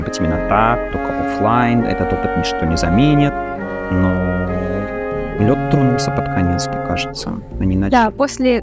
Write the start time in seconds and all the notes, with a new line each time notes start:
0.00 C4 D#4 G#4 D#5
0.90 C#4 F5
1.78 A#3 A#4 F#5
2.68 G#3 F4 F5
3.58 F#3 A#4 D#5
4.48 G#3 C4 G#4
5.36 C#3 C#4 F5
6.26 C4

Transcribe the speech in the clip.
быть именно так, только офлайн, этот опыт ничто не заменит. Но лед тронулся под конец, мне кажется. Они начали... Да, после